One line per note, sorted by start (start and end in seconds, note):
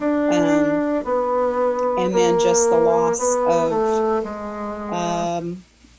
0.00 1.04 D4
1.04 2.09 B3
2.12 3.17 A#3
3.18 3.69 B3
3.69 4.22 A3
4.23 5.27 G#3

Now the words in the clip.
um, and then just the loss of um,